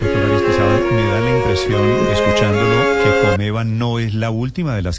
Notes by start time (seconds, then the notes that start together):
0.00 C#4 F4 G#4 C#5
0.42 C4
0.81 A#3 A#4
1.29 F#4
1.69 G#3 C5 D#5
2.12 G#4
2.51 C#4 C#5 F5
2.98 C5